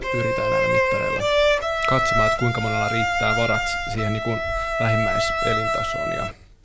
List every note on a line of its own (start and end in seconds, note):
0.02 1.19 C5
1.19 1.59 D5
1.61 2.38 E5
2.38 3.96 F5
3.97 6.31 E5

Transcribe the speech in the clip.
pyritään näillä mittareilla katsomaan, että kuinka monella riittää varat siihen niin kuin vähimmäiselintasoon. Ja